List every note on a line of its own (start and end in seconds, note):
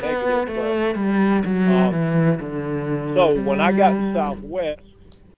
0.00 0.47 B3
0.47 0.95 A3
0.95 1.43 G3
1.44 1.90 F#3
1.90 2.39 E3
2.40 3.34 D3
3.34 4.31 G3